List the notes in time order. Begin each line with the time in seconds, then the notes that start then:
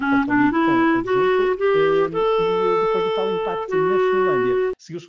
0.00 C#4
0.27 D4
0.51 E4
1.03 F#4
1.57 G4
2.11 A4
3.68 F#4